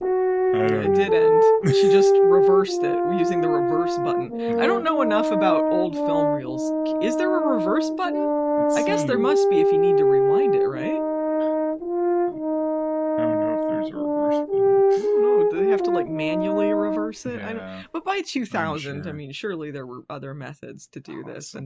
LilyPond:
\new Staff \with { instrumentName = "horn" } { \time 4/4 \tempo 4 = 112 fis'4. g'8 a'4 g'4~ | g'4 f'2. | ais4 dis'2 d'4 | dis'2. d'4~ |
d'4 g'2. | dis'2 f'4 dis'4~ | dis'2 d'4 g'4 | gis'4 g'8 f'8 dis'2 | }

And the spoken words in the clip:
I yeah it did end. She just reversed it using the reverse button. I don't know enough about old film reels. Is there a reverse button? It I guess there must be if you need to rewind it, right? I don't know if there's a reverse button. I don't know. Do they have to like manually reverse it? I don't, Yeah. but by 2000, I mean, surely there were other methods to do oh, this than